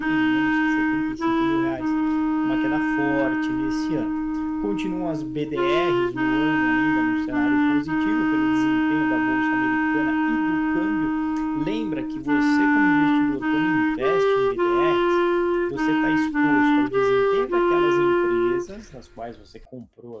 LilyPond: \new Staff \with { instrumentName = "clarinet" } { \time 4/4 \tempo 4 = 103 dis'2 e'4 dis'4~ | dis'1~ | dis'4. f'4 dis'4.~ | dis'8 d'4 dis'2~ dis'8~ |
dis'1~ | dis'4 d'2 dis'4 | g'4 f'2 dis'4 | d'4 g'4 f'2 | }